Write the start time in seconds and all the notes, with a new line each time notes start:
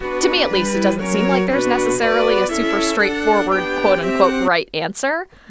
0.00 B3 D4 F#4 B4
0.48 G3 B4
0.73 E4
0.99 F#3 C#4 A#4 C#5
1.26 F#4
1.47 B2 D4 F#4 B4
1.98 B3 F#4 B4 D5
2.47 C#4 E4 A4 E5
2.98 D4 F#5
3.50 B3 G4 G5
3.97 C4 E5
4.03 C4
4.23 F#5